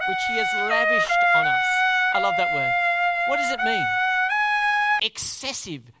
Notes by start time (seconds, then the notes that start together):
0.00 F#5
0.69 D#5
1.08 F5
1.43 F#5
2.13 F5
3.57 F#5
4.29 G#5